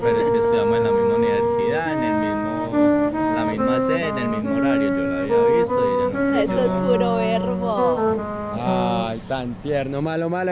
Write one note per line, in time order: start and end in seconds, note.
0.00 1.82 A#3
1.84 2.70 D#4
2.71 3.12 D4
3.12 3.55 D#4
3.57 4.00 C4
4.00 4.42 G#3
4.42 5.28 C#4
5.28 5.67 A#3
5.67 6.10 B3
6.12 6.45 C#4
6.46 7.74 F#3
7.74 7.95 B3
7.95 8.15 A3
8.15 8.58 G#3
8.64 9.07 F#3